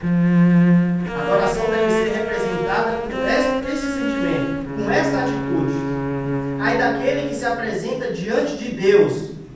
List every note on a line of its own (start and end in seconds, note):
0.02 1.06 F3
1.07 1.55 A#3
1.55 2.06 A3
2.06 3.10 A#3
3.11 3.63 C4
3.63 4.65 C#4
4.65 7.75 C#3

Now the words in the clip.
A adoração deve ser representada com esse sentimento, com esta atitude. Aí daquele que se apresenta diante de Deus,